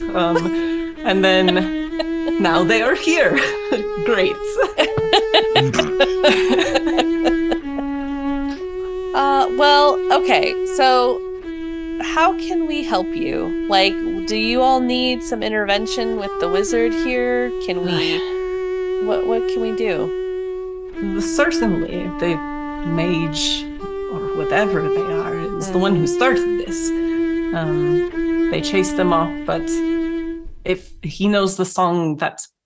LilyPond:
\new Staff \with { instrumentName = "viola" } { \time 4/4 \tempo 4 = 63 e'4 dis'4 e'4 gis'4~ | gis'4 a'4 fis'4 e'4 | cis'4 fis'2. | e'1~ |
e'8 fis'8 g'8 e'8 fis'2~ | fis'2 e'4 d'4~ | d'4 g'2 f'4 | e'4 f'8 e'8 d'4 e'4 | }